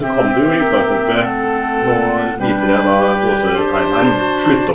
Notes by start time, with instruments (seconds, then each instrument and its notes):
0.00 clarinet C4, bassoon C4, oboe G4, flute E5
0.59 bassoon A#3
1.20 bassoon A3, oboe A4, flute F#5
2.38 bassoon G3, clarinet D4, oboe B4, flute G5
2.97 clarinet G4
3.53 bassoon D4, oboe C5, flute A5
4.15 clarinet F#4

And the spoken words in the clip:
så kan du jo i utgangspunktet Nå viser jeg da gåsetegn her. Mm. Slutte